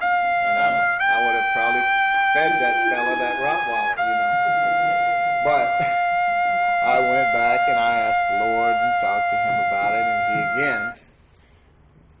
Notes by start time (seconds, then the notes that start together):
0.00 F5
0.99 G5
2.95 G#5
3.96 F5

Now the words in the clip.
And I, I would have probably fed that fella that Rottweiler, you know. But I went back and I asked the Lord and talked to him about it, and he again